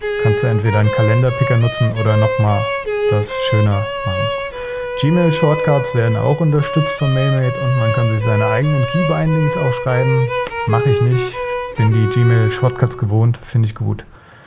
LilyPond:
\new Staff \with { instrumentName = "violin" } { \time 4/4 \tempo 4 = 146 gis'4. ais'8 c''4 cis''4 | dis''8. cis''16 c''4 cis''4 gis'4 | c''4 cis''2 b'4~ | b'1 |
cis''4 dis''4 cis''2 | b'4 cis''4. b'4. | ais'4 b'8 ais'8 gis'4 fis'8 b'8~ | b'8 ais'8 fis'2. | }